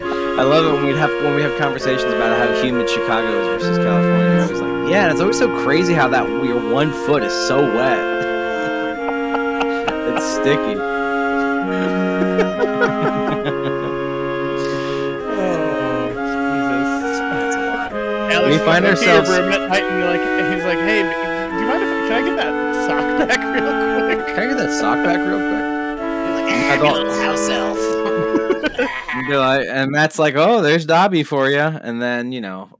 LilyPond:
<<
  \new Staff \with { instrumentName = "clarinet" } { \time 4/4 \tempo 4 = 67 cis''2 dis''4 cis''4 | c''4 ais'2. | f''2. dis''4 | f''4 dis''2 cis''4~ |
cis''4 dis''4 f''4 fis''4 | dis''4 e''4 fis''4 gis''4 | a''4 fis''4 g''4 fis''4~ | fis''4 e''4 d''4 cis''4 | }
  \new Staff \with { instrumentName = "clarinet" } { \time 4/4 gis'4 ais'4 c''4 ais'4 | a'4 f'2. | c''2 ais'4. gis'8~ | gis'4 ais'4 gis'2~ |
gis'2. ais'4 | c''4 cis''4 b'2 | a'1~ | a'2 b'4 a'4 | }
  \new Staff \with { instrumentName = "clarinet" } { \time 4/4 f'2 fis'4 f'4~ | f'8. dis'16 cis'2. | f'4. dis'8 cis'4 dis'4 | cis'2 c'4 f'4~ |
f'4 dis'4 cis'2 | gis'2 fis'4 e'4~ | e'4 d'4 cis'4 d'4~ | d'4 e'2. | }
  \new Staff \with { instrumentName = "cello" } { \time 4/4 cis'4 ais4 a4 ais4 | f4 ais,2 ais4 | a2 ais4 c'4 | cis'4 fis4 gis4 cis4~ |
cis4 c'4 cis'4 ais4 | gis4 cis'4 dis'4 e'4 | cis'4 b4 a4 d'4~ | d'4 cis'4 gis4 a4 | }
>>